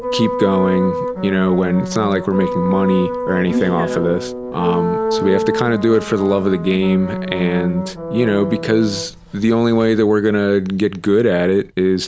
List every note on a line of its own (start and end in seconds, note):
0.00 1.13 B3
1.14 2.27 F#3
2.29 3.42 B3
3.44 4.55 B2
4.55 5.66 A3
5.66 6.79 G#3
6.79 7.92 F#3
7.93 9.07 E3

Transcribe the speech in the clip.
keep going. You know, when it's not like we're making money or anything off of this. Um, so we have to kind of do it for the love of the game, and you know, because the only way that we're gonna get good at it is